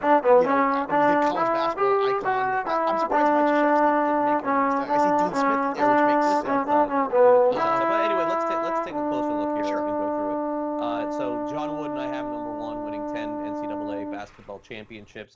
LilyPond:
\new Staff \with { instrumentName = "trombone" } { \time 4/4 \tempo 4 = 135 d'8 b8 cis'4 d'4 e'4 | g'4 fis'4 e'4 d'4~ | d'2 cis'4 d'4 | cis'4 d'4. cis'8 d'8 cis'8 |
b4 e'2. | d'1~ | d'1~ | d'1 | }